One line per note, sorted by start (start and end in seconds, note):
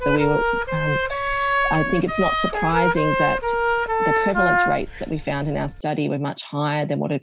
0.00 0.19 B4
0.19 0.64 A#4
0.67 1.09 C5
1.09 2.01 C#5
2.07 2.52 D#5
2.52 2.73 G#4
2.73 2.95 A#4
2.95 3.40 C5
3.42 3.87 A#4
3.87 4.33 A4
4.33 4.79 F4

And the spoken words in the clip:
So we were, um, I think it's not surprising that the prevalence rates that we found in our study were much higher than what had